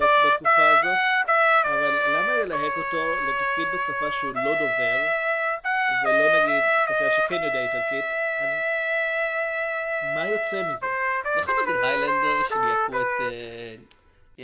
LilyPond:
\new Staff \with { instrumentName = "trumpet" } { \time 4/4 \tempo 4 = 144 d''4 e''4 fis''4 e''4 | d''2 cis''2~ | cis''2~ cis''8 e''4.~ | e''4. fis''4 dis''4 e''8~ |
e''8 dis''4 e''2~ e''8~ | e''1~ | e''2 c''4 d''8 c''8 | b'4 c''4 a'4 b'4 | }